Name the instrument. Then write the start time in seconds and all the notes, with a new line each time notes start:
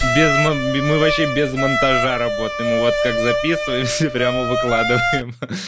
violin
0.00 E5
0.49 D5
1.56 E5
2.06 D5
4.17 D#5
4.68 F5